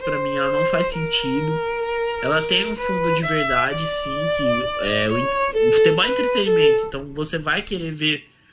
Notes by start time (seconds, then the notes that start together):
0.00 C5
0.92 A#4
2.77 B4
3.22 E5
3.69 D5
5.09 C#5
5.53 A4
6.02 B4
6.44 A4